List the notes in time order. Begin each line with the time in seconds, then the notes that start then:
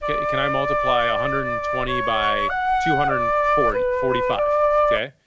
0.01 D5
1.87 C#5
2.49 F#5
3.09 D5
3.72 B4
4.36 D5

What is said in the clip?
Can, can I multiply 120 by 245? Okay.